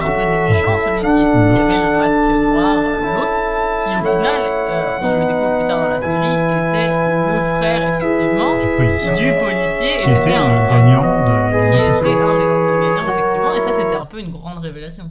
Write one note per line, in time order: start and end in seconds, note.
0.00 1.03 C#4
0.00 0.51 F#4
0.00 4.02 A4
0.00 1.00 E5
0.51 1.01 E4
1.01 3.01 D4
1.01 3.02 D4
1.01 2.02 F#5
2.02 4.02 A5
3.02 4.00 C#4
3.02 5.01 E4
4.00 5.00 A3
4.00 5.01 C#5
4.00 6.01 F#5
5.01 6.01 B3
5.01 6.01 D#4
5.01 9.01 B4
6.01 8.01 E3
6.01 8.02 E4
6.01 8.00 G#5
8.00 9.01 E4
8.00 10.02 G#4
8.00 11.00 E5
9.01 10.01 C#4
9.01 11.52 C#5
10.02 10.99 A#3
10.02 11.51 F#4
10.99 11.99 B3
10.99 12.02 D#5
11.51 11.76 G#4
11.51 13.02 B4
11.77 12.02 A4
12.00 13.00 E3
12.00 13.02 G#4
12.00 14.02 C#5
13.02 14.02 F#3
13.02 13.54 F#4
13.02 14.02 A#4
13.54 14.02 E4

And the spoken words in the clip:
un peu des méchants, Mhm. celui qui, est, qui avait le masque noir, euh, l'hôte, qui au final, euh, on le découvre plus tard dans la série, était le frère effectivement Du policier. Du. Qui et était c'était un- le un- gagnant de qui l'année était précédente. un des anciens gagnants, effectivement. Et ça, c'était un peu une grande révélation.